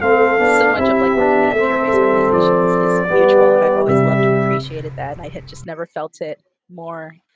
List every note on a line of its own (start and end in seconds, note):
0.00 0.38 A3
0.00 0.38 C4
0.00 0.78 A4
0.00 0.78 F5
0.38 0.76 B3
0.38 0.77 D4
0.77 1.15 C4
0.77 1.17 E4
0.77 1.53 G4
0.77 2.32 E5
1.15 1.52 B3
1.15 1.56 D4
1.52 1.91 A3
1.52 3.07 C4
1.52 3.07 A4
1.92 2.30 G3
2.31 3.08 F3
2.31 3.86 D5
3.07 3.86 G3
3.07 3.84 B3
3.07 4.61 G4
3.84 4.64 C3
3.84 4.61 G3
3.84 4.64 E5